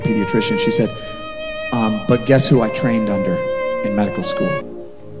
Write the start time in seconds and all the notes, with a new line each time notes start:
0.01 A#4
0.84 D#5
2.55 C5
4.22 C#5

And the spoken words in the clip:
pediatrician, she said, um, but guess who I trained under? In medical school.